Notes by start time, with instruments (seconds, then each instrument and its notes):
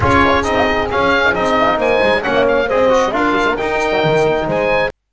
0.00 double bass C#4, trombone F4, horn G#4, oboe C#5
0.43 double bass C4, trombone D#4, oboe D#5
0.90 double bass C#4, trombone C#4, oboe F5
1.34 double bass C4, trombone D#4, oboe D#5
1.77 double bass A#3, horn C5, oboe G#5
2.02 double bass G#3
2.22 double bass A#3, trombone C#4, horn C#5, oboe F#5
2.48 oboe F5
2.67 double bass C4, trombone G#4, horn C5, oboe D#5
2.89 trombone F#4
3.12 double bass D4, trombone F4, horn A#4, oboe F5
3.56 trombone D#4, double bass D#4, oboe G5
4.04 double bass D#3
4.47 double bass G#3, horn C5, oboe G#5